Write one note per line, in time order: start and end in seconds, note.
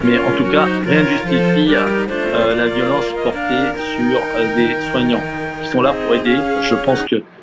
0.00 0.21 A#3
0.00 0.61 C#4
0.00 0.43 F4
0.00 0.62 A#4
0.22 0.43 G#3
0.43 0.84 F#3
0.43 0.84 F#4
0.61 0.82 D#4
0.61 0.84 C5
0.84 1.04 F3
0.84 1.66 F4
0.84 1.26 A#4
0.84 1.27 C#5
1.04 1.23 D#3
1.23 1.65 F3
1.23 1.66 A4
1.23 1.66 C5
1.66 2.09 G3
1.66 1.86 D4
1.66 2.08 G4
1.66 2.06 A#4
1.90 2.09 D#4
2.06 2.50 A3
2.06 2.30 D4
2.06 3.33 F4
2.06 2.48 C5
2.30 2.51 C4
2.50 3.75 A#3
2.50 3.33 A#3
2.50 3.12 D5
3.15 3.33 D#5
3.33 3.75 D4
3.33 5.83 A#4
3.33 3.75 F5
3.75 6.25 D#4
3.75 4.58 D#4
3.75 5.84 G5
4.58 5.83 D#3
5.84 6.25 C4
5.84 7.07 G#4
5.84 6.24 D#5
6.24 6.87 C#4
6.24 7.07 C#4
6.24 6.86 F5
6.87 7.07 D#4
6.87 7.07 F#5